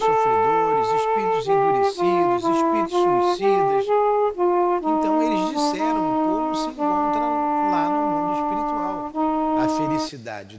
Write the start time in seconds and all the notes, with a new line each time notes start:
0.00 A4
1.43 G4
1.94 F4
2.39 E4
2.88 F4
3.38 G4
3.84 G#4
4.34 F4
4.80 D#4
5.52 D4
5.75 D#4
6.73 D4
9.11 D#4